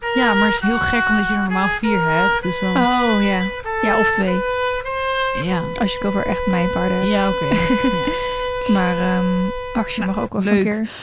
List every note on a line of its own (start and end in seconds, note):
0.02 0.60 A#4
0.60 1.49 F#4
1.49 1.80 G#4
1.83 2.42 A#4
2.42 3.63 B4
3.64 4.25 A4
4.26 4.83 B4
4.83 5.44 C5
5.46 10.29 B4